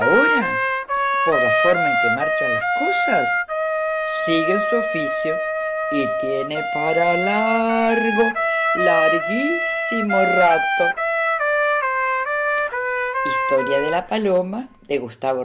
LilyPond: \new Staff \with { instrumentName = "trumpet" } { \time 4/4 \tempo 4 = 137 ais'4 c''4 cis''4 dis''4 | f''4 dis''4 f''2 | dis''1~ | dis''2. f''4~ |
f''4. fis''8 gis''4 e''4 | dis''4 e''2 f''4 | g''4 e''4 d''4 c''4 | d''4 b'4 c''4 b'4 | }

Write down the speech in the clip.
ahora, por la forma en que marchan las cosas, sigue en su oficio y tiene para largo, larguísimo rato. Historia de la Paloma de Gustavo